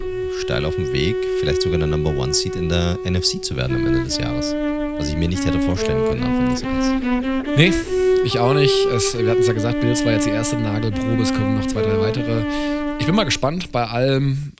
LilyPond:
\new Staff \with { instrumentName = "viola" } { \time 4/4 \tempo 4 = 143 fis'1~ | fis'1~ | fis'8. e'4 d'2~ d'16~ | d'8. cis'4 a4 b4 c'16~ |
c'8. b8 c'8 d'8 e'8 fis'4 g'16~ | g'4.~ g'16 fis'4 d'4~ d'16~ | d'2 c'2 | a4 d'2. | }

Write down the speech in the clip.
steil auf dem Weg, vielleicht sogar der Number One Seed in der NFC zu werden am Ende des Jahres. Was ich mir nicht hätte vorstellen können Anfang des Jahres. Nee, ich auch nicht. Es, wir hatten es ja gesagt, Bills war jetzt die erste Nagelprobe, es kommen noch zwei, drei weitere. Ich bin mal gespannt bei allem.